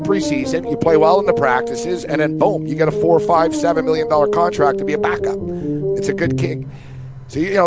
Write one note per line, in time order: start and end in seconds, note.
0.00 0.21 D#4
0.21 0.41 D4
0.43 0.64 C4
0.64 0.84 A#3
0.86 1.25 G#3
1.25 2.05 A#3
2.05 2.88 D#3
2.90 3.31 G#3
3.35 3.52 D#4
3.52 3.73 D4
3.73 3.94 C4
3.94 4.13 A#3
4.13 4.54 G#3
4.56 4.94 G3
4.94 5.14 G#3
5.19 5.40 G3
5.40 5.60 F3
5.60 5.80 D3
5.80 6.21 G3
6.23 6.65 C3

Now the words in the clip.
preseason, you play well in the practices, and then boom, you get a four, five, seven million dollar contract to be a backup. It's a good kick. So you know,